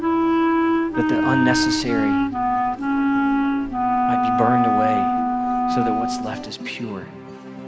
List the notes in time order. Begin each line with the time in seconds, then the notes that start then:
0.00 E4
0.90 D#4
1.83 C#4
2.30 B3
2.77 C#4
3.69 B3